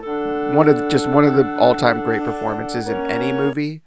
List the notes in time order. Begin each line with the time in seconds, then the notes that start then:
0.00 D3 D4 A4 F#5
2.16 D4
2.84 A#3 C#4 C#5